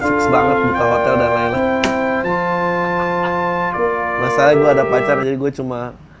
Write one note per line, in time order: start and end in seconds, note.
0.00 0.39 D4
0.00 1.51 F4
0.00 0.75 A4
0.00 0.74 F5
0.40 0.77 C4
0.74 1.52 A#3
0.74 1.50 D5
0.74 2.24 G5
1.50 2.23 C4
1.50 2.26 E4
1.50 3.75 C5
2.23 3.73 F3
2.23 4.51 F4
2.23 3.73 A5
3.73 4.49 A#3
3.73 4.48 D5
3.79 5.23 A#4
4.49 4.87 A3
4.49 5.23 G4
4.49 5.23 E5
4.89 5.23 G3